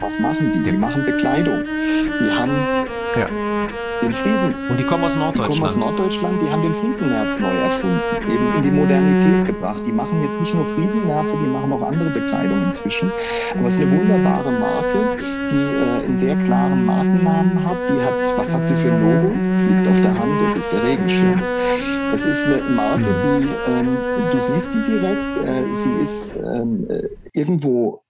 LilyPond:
\new Staff \with { instrumentName = "cello" } { \time 4/4 \tempo 4 = 73 dis'4 d'4 dis'8 d'8 c'8 ais8 | gis8 ais8 c'8 cis'4 gis4.~ | gis8 cis'8 c'8 ais8 gis8 fis4 gis8~ | gis2~ gis8 cis'4 ais8~ |
ais8 fis4 b4 cis'4 fis8~ | fis4. b4 e4 fis8~ | fis8 gis8 ais8 fis8 b8 cis'8 d'8 cis'8 | b8 ais8 b4 cis'4 gis4 | }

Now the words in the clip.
was machen die? Die machen Bekleidung. Die haben ja den Friesen. Und die kommen aus Norddeutschland. Die kommen aus Norddeutschland, die haben den Friesennerz neu erfunden, eben in die Modernität gebracht. Die machen jetzt nicht nur Friesennerze, die machen auch andere Bekleidung inzwischen. Aber es ist eine wunderbare Marke, die äh, einen sehr klaren Markennamen hat. Die hat, was hat sie für ein Logo? Es liegt auf der Hand, es ist der Regenschirm. Es ist eine Marke, mhm. die, ähm, du siehst die direkt, äh, sie ist ähm, äh, irgendwo